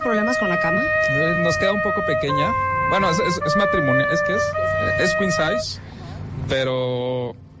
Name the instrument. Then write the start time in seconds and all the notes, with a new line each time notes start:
trumpet
0.00 D#5
2.27 C5
3.40 D5
4.53 D#5